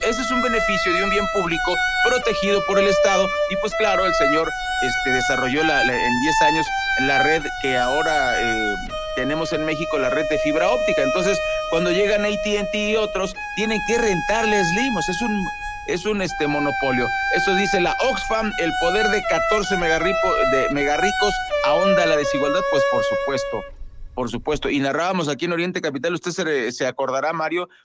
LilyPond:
\new Staff \with { instrumentName = "violin" } { \time 4/4 \tempo 4 = 81 e''2 fis''4 d''4~ | d''4 e''4 fis''4. g''8 | a''4 g''4 fis''2 | dis''1~ |
dis''2 gis''2~ | gis''2 g''2~ | g''4 fis''4 e''8 fis''16 g''16 e''4 | fis''4 d''4 cis''2 | }